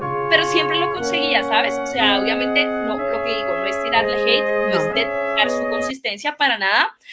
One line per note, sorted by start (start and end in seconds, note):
0.00 0.97 C#3
0.00 0.98 F4
0.00 1.00 G#4
0.00 0.96 C#5
0.96 1.95 A#3
0.96 1.96 C#4
0.96 1.99 C#5
0.96 2.92 F#5
1.98 2.96 C4
1.98 5.91 G#4
1.98 2.97 D#5
2.96 3.94 C#4
2.96 3.93 C#5
2.96 3.94 E5
3.93 4.94 G#3
3.93 4.92 C5
3.93 4.93 D#5
4.92 5.41 C#4
4.92 5.90 C#5
4.92 5.42 E5
5.41 5.91 B3
5.41 5.91 D#5